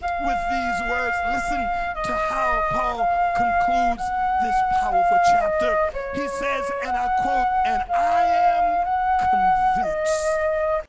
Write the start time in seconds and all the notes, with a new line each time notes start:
0.01 F5
1.94 D#5
2.96 F5
3.97 F#5
4.92 F5
5.41 D#5
5.93 C#5
6.85 F#5
7.87 F5
8.84 F#5
9.83 D#5